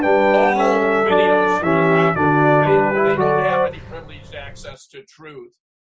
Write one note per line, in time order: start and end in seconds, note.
0.00 1.09 G3
0.00 0.53 D4
0.00 0.53 B4
0.00 0.54 G5
0.53 1.06 C#4
0.53 1.61 A4
0.53 1.11 E5
1.08 1.61 F#3
1.08 1.61 D4
1.08 1.63 D5
1.61 2.14 E3
1.61 2.15 C#4
1.61 2.14 G4
1.61 2.15 E5
2.14 2.65 D3
2.14 2.94 D4
2.14 2.67 F#4
2.14 2.65 D5
2.65 3.16 G3
2.65 3.18 G4
2.65 3.18 B4
2.95 3.17 E4
3.16 3.69 F#3
3.16 3.69 F#4
3.16 3.45 A4
3.16 3.71 D5
3.48 3.74 C5